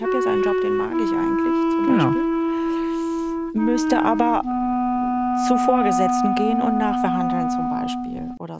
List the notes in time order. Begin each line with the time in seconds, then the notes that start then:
0.00 F#4
0.89 E4
3.53 D#4
4.40 B3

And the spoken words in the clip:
habe jetzt einen Job, den mag ich eigentlich zum genau. Beispiel. Müsste aber zu Vorgesetzten gehen und nachverhandeln zum Beispiel oder